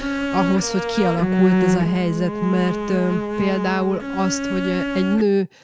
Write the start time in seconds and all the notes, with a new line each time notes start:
0.00 C#4
0.59 A#3
1.20 F#3
1.82 G#3
4.00 C#4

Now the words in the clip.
ahhoz, hogy kialakult ez a helyzet, mert például azt, hogy egy nő,